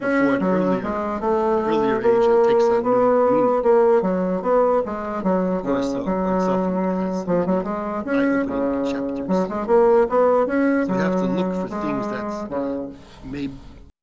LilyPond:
\new Staff \with { instrumentName = "bassoon" } { \time 4/4 \tempo 4 = 149 cis'4 fis4 gis4 a4~ | a4 ais2 b4~ | b4 ais4 fis4 b4 | gis4 fis4 cis4 fis4~ |
fis2 f8 fis8 gis4 | cis'4 cis2 fis8 gis8 | ais4 b4 cis'4 fis4~ | fis4 gis2 cis4 | }